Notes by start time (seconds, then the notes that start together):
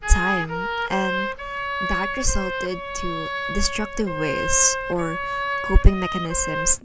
0.01 G#4
0.48 A#4
0.89 C5
1.38 C#5
2.27 C5
2.68 C#5
4.05 C5
4.97 C#5
5.86 D#5
6.29 C5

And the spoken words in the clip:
time. And that resulted to destructive ways or coping mechanisms